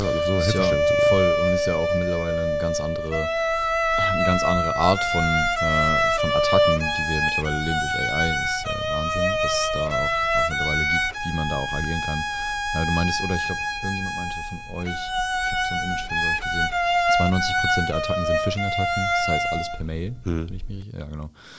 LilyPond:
\new Staff \with { instrumentName = "violin" } { \time 4/4 \tempo 4 = 97 d''1~ | d''4 e''2. | f''4 e''4 d''4 gis''4 | fis''2 dis''2 |
e''4 fis''4 gis''2~ | gis''1 | fis''2 gis''8 fis''8 f''4 | fis''4 dis''4 f''2 | }